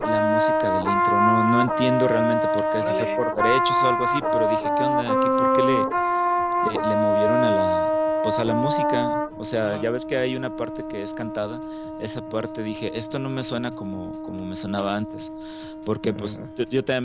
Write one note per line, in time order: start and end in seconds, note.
0.02 0.85 D#4
0.85 1.67 F4
1.67 3.36 D#4
3.39 4.23 F4
4.23 4.62 D#4
4.62 5.04 D4
5.07 5.90 C4
5.90 6.75 F4
6.76 8.45 D#4
8.45 9.29 D4
9.29 16.89 D#4